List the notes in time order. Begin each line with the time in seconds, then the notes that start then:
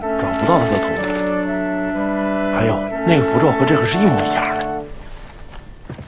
0.00 A3 C#4 A4 E5
0.96 F#3 D4 D5
1.46 E5
1.94 G3 B4
2.90 A3 C#4 A4
3.87 D3 A3 F#5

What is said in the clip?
找不到他的头。还有那个符咒和这个是一模一样的。